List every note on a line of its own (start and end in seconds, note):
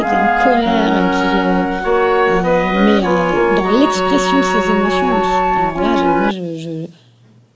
0.00 0.62 G#3
0.00 0.64 B3
0.00 0.60 G#4
0.00 0.62 F5
0.61 1.84 F#3
0.61 1.80 C#4
0.61 1.81 A#4
0.61 3.00 F#5
1.80 2.42 A#3
1.80 2.40 F#4
1.80 2.43 C#5
2.42 2.72 B3
2.42 3.01 B4
2.42 3.02 D#5
2.73 3.02 C#4
3.00 3.33 B3
3.00 3.61 F4
3.00 6.02 C#5
3.00 3.60 G#5
3.34 3.62 A#3
3.62 3.92 G#3
3.62 5.73 F#4
3.62 4.82 A#5
3.93 5.73 F#3
4.82 5.11 G#5
5.11 5.71 A5
5.73 6.31 C#4
5.73 6.31 F4
5.73 6.31 G#5
6.04 6.31 B4